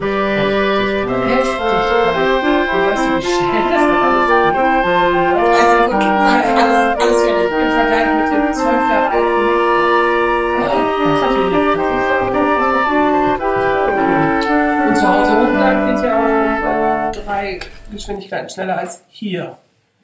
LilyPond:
<<
  \new Staff \with { instrumentName = "flute" } { \time 4/4 \tempo 4 = 112 d''2 e''4 f''4 | g''2 a''2 | g''4 a''8 g''8 f''4 g''4 | f''4 d''4 g''2 |
a''4 ais''2.~ | ais''2 g''4 ais''8 a''16 ais''16 | a''4 g''2 fis''4~ | fis''4 e''2 fis''4 | }
  \new Staff \with { instrumentName = "oboe" } { \time 4/4 b'2 c''2~ | c''2. d''4~ | d''8 c''4. d''4 ais'4 | c''4 ais'2. |
c''4 d''2. | dis''4. d''8 c''4 d''4~ | d''8 c''8 b'4 a'2 | b'2 a'2 | }
  \new Staff \with { instrumentName = "clarinet" } { \time 4/4 g'2. a'4 | g'8 f'8 g'8 e'8 f'2~ | f'8 e'8 f'2 dis'8 d'8 | c'4 f'4 dis'2~ |
dis'4 f'2. | g'1 | fis'4 g'4 e'4 d'4~ | d'2 cis'4 a4 | }
  \new Staff \with { instrumentName = "bassoon" } { \time 4/4 g2 c'4 a8 ais8 | c'8 d'8 e'8 c'8 f'8 e'8 d'8 c'8 | ais8 c'8 f4 ais4 g4 | a4 ais4 dis4 dis'8 d'8 |
c'4 ais2. | dis'8 d'8 c'8 d'8 dis'4 d'8 c'8 | d'4 e'4 cis'4 d'8 cis'8 | b8 a8 g4 a4 d4 | }
>>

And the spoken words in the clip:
wahrscheinlich. Heftigkeit. Heftigkeit. Und weißt du, wie schnell das dann alles geht? Mit einem neuen Drei Sekunden, zack, Ja. alles, alles fertig. Im Vergleich mit dem zwölf Jahre alten MacBook. Das ist natürlich jetzt, das ist aber eine Perspektive. Hm. Und zu Hause hochladen geht ja auch um äh, drei Geschwindigkeiten schneller als hier.